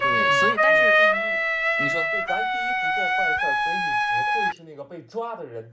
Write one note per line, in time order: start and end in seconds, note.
0.00 0.54 C#5
0.57 1.13 D#5
1.13 2.26 E5
2.27 3.38 F#5
3.38 4.51 G#5